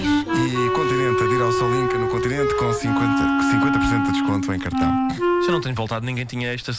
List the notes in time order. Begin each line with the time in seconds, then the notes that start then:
0.00 D4
0.25 E4
0.52 F#4
2.34 G#4
2.81 C#4
4.68 C4
5.17 F4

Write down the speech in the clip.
e Continente, a ir ao Solinca no Continente com 50%, 50 de desconto em cartão. Se eu não tenho voltado, ninguém tinha estas